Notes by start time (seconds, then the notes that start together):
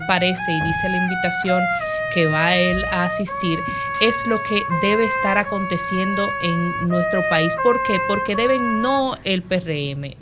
0.00 F#5
0.36 G#5
1.08 F#5
1.46 F5
1.80 D#5
3.27 C#5
4.70 C5
5.44 C#5
6.90 D#5
7.57 C5
8.32 C#5